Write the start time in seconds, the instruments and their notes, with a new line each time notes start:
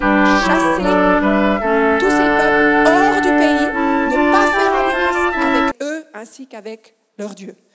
0.00 bassoon G3, clarinet D4, oboe G4, flute B4
0.39 bassoon F#3, clarinet E4, flute C#5
0.61 bassoon E3
0.77 bassoon F#3, clarinet D4, flute D5
0.83 oboe A4
1.19 bassoon G3, oboe B4, flute E5
1.60 bassoon A3, clarinet C#4, oboe A4
2.01 bassoon D3, clarinet D4, flute F#5
3.24 bassoon D4
3.71 bassoon C#4, clarinet E4, flute A5
4.10 bassoon D4, clarinet F4, oboe D5
4.52 bassoon E4, clarinet G4, flute G5
4.73 oboe C5
4.92 bassoon F4, clarinet F4, flute A5
5.13 oboe D5
5.31 bassoon C#4, clarinet E4, oboe E5